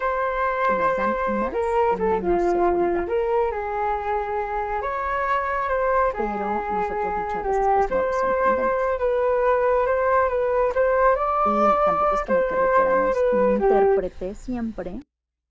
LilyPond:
\new Staff \with { instrumentName = "flute" } { \time 4/4 \tempo 4 = 137 c''2.~ c''8 ais'8~ | ais'8 a'8 f'2 ais'4 | gis'2. cis''4~ | cis''4 c''4 gis'2~ |
gis'4 g'4 c''2~ | c''8 b'2 c''4 b'8~ | b'8 c''4 d''2~ d''8 | c''2 b'4 g'4 | }